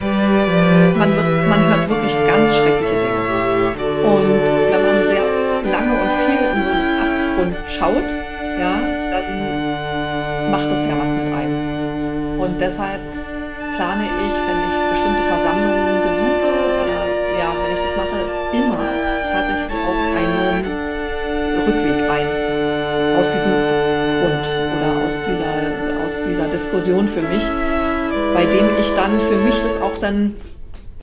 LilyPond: <<
  \new Staff \with { instrumentName = "violin" } { \time 4/4 \tempo 4 = 64 d''4 e''4 f''4 e''4 | d''2 g''2 | fis''1~ | fis''2~ fis''8 a''4.~ |
a''2 ais''4. a''8 | g''4 a''8 g''8 fis''2~ | fis''1~ | fis''4 e''4 d''4 cis''4 | }
  \new Staff \with { instrumentName = "violin" } { \time 4/4 b'4. cis''8 d''4 cis''4 | a'2 b'4 a'4~ | a'1~ | a'2. d''4~ |
d''1~ | d''4 cis''4 a'2~ | a'1~ | a'2 b'4 a'4 | }
  \new Staff \with { instrumentName = "viola" } { \time 4/4 g'2 a'4. g'8 | fis'2 d'4 e'4 | d'1~ | d'2. f'4~ |
f'1 | e'8 d'8 e'4 d'2~ | d'1~ | d'4 e'2. | }
  \new Staff \with { instrumentName = "cello" } { \time 4/4 g8 f8 e4 d4 a,4 | d4 d'8 c'8 b4 cis'4 | d'2 d2~ | d2 d'2~ |
d'4. c'8 ais2~ | ais4 a4 d'2 | d2. d'4~ | d'4 cis'4 gis4 a4 | }
>>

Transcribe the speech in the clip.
Man, wird, man hört wirklich ganz schreckliche Dinge. Und wenn man sehr lange und viel in so einen Abgrund schaut, ja, dann macht das ja was mit einem. Und deshalb plane ich, wenn ich bestimmte Versammlungen besuche oder ja, wenn ich das mache, immer tatsächlich auch einen Rückweg ein aus diesem Abgrund oder aus dieser, aus dieser Diskussion für mich, bei dem ich dann für mich das auch dann